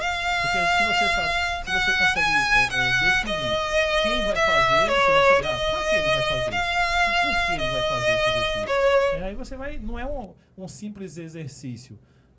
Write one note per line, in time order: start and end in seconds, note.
0.00 1.62 F5
1.66 2.15 F#5
2.15 2.69 G#5
2.70 3.24 F#5
3.26 4.34 D#5
4.35 4.88 E5
4.88 5.42 C#5
5.43 6.51 D#5
6.51 7.57 F5
7.57 8.66 D#5
8.66 9.20 C#5